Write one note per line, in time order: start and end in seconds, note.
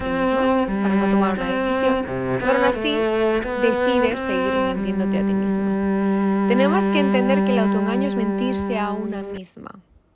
0.00 0.67 C4
0.67 1.35 G3
1.36 2.05 C4
2.06 2.40 C3
2.40 2.74 B3
2.74 3.42 A3
3.43 4.11 B3
4.12 4.75 C4
4.75 9.35 G3